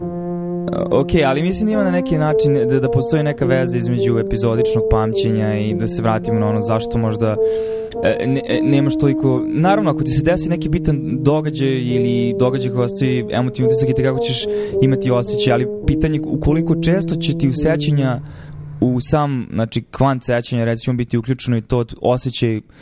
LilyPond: \new Staff \with { instrumentName = "tuba" } { \time 4/4 \tempo 4 = 106 f2. c'4 | a4 ais4 f4 g4 | a4 g4 f4 ais4~ | ais4 a4 ais4 dis'4~ |
dis'4 dis2.~ | dis4 g2 gis4 | a4 ais8 gis8 g4 gis4 | dis4 e2 d4 | }